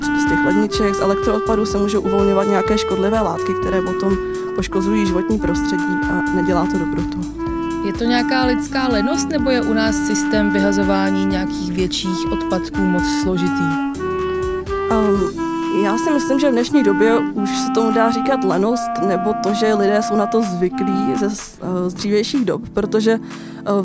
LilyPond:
\new Staff \with { instrumentName = "clarinet" } { \time 4/4 \tempo 4 = 90 d'4 g'2 a'4~ | a'4 fis'2 e'4 | d'2. e'4 | d'4 cis'4 d'2~ |
d'2 e'4 d'4 | cis'4 fis'4 g'4 e'4~ | e'4 d'4 c'2 | ais2. c'4 | }